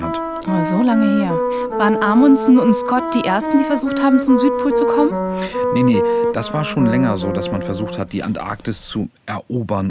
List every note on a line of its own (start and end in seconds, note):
0.00 0.42 E4
0.45 0.86 D#4
0.86 1.26 C#4
1.26 1.69 B3
1.69 2.54 A3
2.54 2.95 B3
2.95 3.38 E4
3.40 3.82 D#4
3.83 4.25 C#4
4.26 4.68 B3
4.68 5.09 A#3
5.09 5.50 F#3
5.50 5.91 B3
5.91 6.33 A#3
6.34 6.76 G#3
6.78 7.18 F#3
7.18 8.02 F3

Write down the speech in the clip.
hat. Oh, so lange her. Waren Amundsen und Scott die ersten, die versucht haben, zum Südpol zu kommen? Nee, nee, das war schon länger so, dass man versucht hat, die Antarktis zu erobern